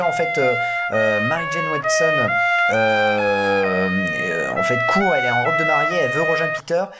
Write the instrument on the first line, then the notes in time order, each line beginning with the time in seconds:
trumpet
0.02 F5
0.93 D#5
1.36 C#5
1.83 D#5
2.28 F5
2.73 G5
3.18 G#5
3.63 D#5
4.55 E5
5.00 F#5
5.45 E5
5.90 D#5